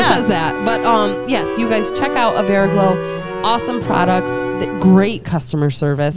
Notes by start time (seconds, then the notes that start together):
0.00 B2 D4 F#4 B4
0.65 B3
1.27 E4 G4 C#5
1.60 A#3 F#4
1.90 B3 D4 D5
2.23 F#4 B4
2.57 E3 G4 C#5
3.19 F#3 F#4 A#4
3.57 E4
3.82 B2 D4 F#4 B4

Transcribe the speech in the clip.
it says that. But um yes, you guys check out Averiglow. Awesome products, the great customer service.